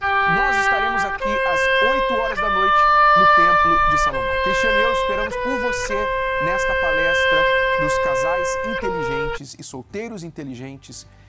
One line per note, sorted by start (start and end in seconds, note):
0.01 1.18 G4
1.20 2.36 C5
2.36 4.12 D5
4.12 5.29 C5
5.30 5.88 B4
5.88 8.82 C5
8.82 9.38 A#4